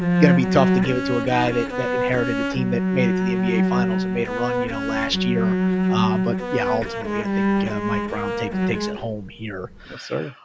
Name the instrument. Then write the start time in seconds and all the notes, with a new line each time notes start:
cello
0.00 F3
0.41 F#3
0.85 C#4
1.28 D#4
1.49 C#4
1.70 B3
2.15 C#4
2.55 F#3
4.26 B3
4.70 C#4
5.12 F#3
6.39 B3
6.84 A#3
7.05 G#3
7.24 G3
7.68 G#3
8.09 A#3
8.52 F#3
8.74 G#3